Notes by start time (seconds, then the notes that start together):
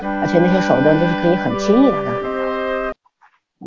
0.00 G3 D4 B4 G5
1.49 G4 D5
2.20 C4 C5 D#5